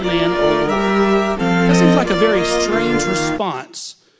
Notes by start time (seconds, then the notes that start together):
0.00 A#3 F4 A#4 D5
0.36 A3
0.66 G3 G4 E5
1.36 F3 C4 A4 F5
1.69 D#5
2.03 A#3 F4 D5
2.37 D#5
2.70 D3 F5
3.05 D#3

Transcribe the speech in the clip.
man, O Lord. That seems like a very strange response